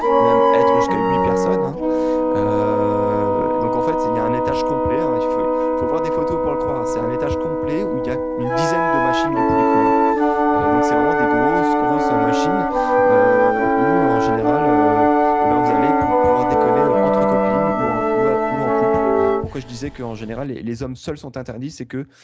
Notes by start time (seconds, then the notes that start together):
0.00 A#3 C#4 C#5 B5
0.87 F#3 A#4 A#5
1.29 F#5
1.71 B3 D#4 B4
8.43 E4 G#5
9.32 C#4 A4 A5
10.14 D4 F#5
11.87 C#4
12.69 B3 B4 G5
13.52 C#4 E4 A4
14.39 D4 F#5
15.64 C#4
16.08 B3 B4
16.49 A3
16.89 G3 E5
17.77 A3 A4
18.60 C#4
19.02 G4